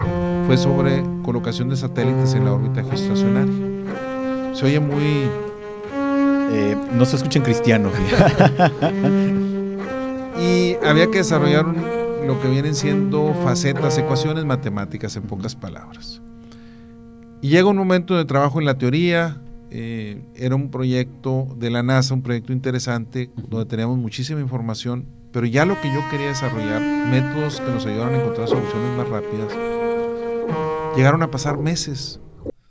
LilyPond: \new Staff \with { instrumentName = "double bass" } { \time 4/4 \tempo 4 = 61 f2 c4 g4 | c'4 gis4 cis'4 c'8 ais8 | gis4 g4 c'8 ais8 a8 f8 | ais8 gis8 g8 f8 dis4 ais4~ |
ais1~ | ais1~ | ais2 dis'4 d'4 | c'8 ais8 gis4 ais4 dis4 | }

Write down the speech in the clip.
fue sobre colocación de satélites en la órbita geoestacionaria. Se oye muy... Eh, no se escucha en cristiano. y había que desarrollar un, lo que vienen siendo facetas, ecuaciones matemáticas en pocas palabras. Y llega un momento de trabajo en la teoría, eh, era un proyecto de la NASA, un proyecto interesante, donde teníamos muchísima información, pero ya lo que yo quería desarrollar, métodos que nos ayudaran a encontrar soluciones más rápidas, llegaron a pasar meses